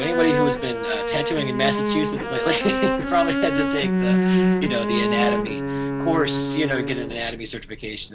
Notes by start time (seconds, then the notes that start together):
0.00 B3
0.56 A#3
1.35 G#3
2.22 A#3
2.59 C4
3.03 C#4
3.81 F#3
4.65 G#3
5.47 C#3